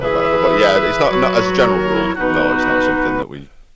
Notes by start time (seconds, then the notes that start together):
0.00 E3 G#4 B4 E5
1.07 F#3 F#4 C#5
1.61 A#4
1.89 E4
2.15 B2 D#4 F#4 B4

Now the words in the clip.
or whatever. But yeah, it's not not as a general rule. No, it's not something that we